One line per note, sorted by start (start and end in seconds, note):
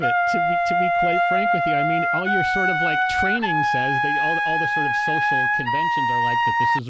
0.00 2.24 F5
2.24 3.38 F#5
3.41 5.66 G#5
5.66 6.79 A#5